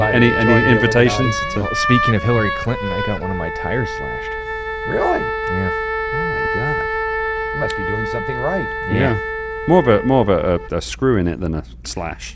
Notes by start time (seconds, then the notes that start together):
0.00 A4
1.05 C#5
1.63 D5
2.14 C#5
2.67 B4
3.21 A4